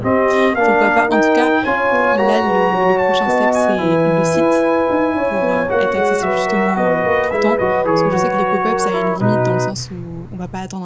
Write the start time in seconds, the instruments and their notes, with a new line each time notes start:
0.00 trombone C4, tuba C4, horn G4, trumpet D#5
0.54 tuba A#3, trombone D4, horn A#4, trumpet F5
1.08 tuba D#4, trombone D#4, trumpet G5
1.62 tuba C#4, trombone F4, horn C#5, trumpet G#5
1.91 tuba B3
2.17 tuba A#3, trombone F#4, trumpet A#5
2.42 tuba G#3, horn B4
2.71 tuba F#3, horn C#5
2.98 trumpet A5
3.25 tuba B3, horn D#5
3.54 trumpet G#5
3.77 tuba E3, trombone E4, horn B4
4.33 tuba E4
4.90 tuba D#4
5.15 tuba C#4, horn C#5
5.41 tuba B3
5.69 tuba A#3, trombone F#4, trumpet F#5
5.95 tuba G#3
6.21 tuba F#3, horn B4, trumpet E5
6.46 horn A#4
6.76 tuba B3, horn B4, trumpet D#5
7.05 tuba A#3
7.30 tuba G#3, trombone E4, trumpet E5
7.58 tuba F#3, trombone F#4, trumpet D#5
7.84 tuba E3, trombone G#4, trumpet C#5
8.11 tuba F#3, trombone F#4
8.66 horn A#4
8.92 trombone E4
9.20 tuba B2, trombone D#4, horn F#4, trumpet B4